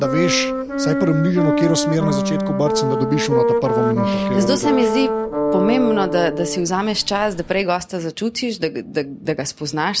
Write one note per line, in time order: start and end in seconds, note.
0.00 0.66 C4
0.67 1.33 C#4
1.33 1.98 D4
1.98 2.63 G3
2.63 3.28 A3
3.28 3.61 A#3
3.64 3.94 A3
3.94 4.60 G3
4.61 5.27 A3
5.30 6.62 D3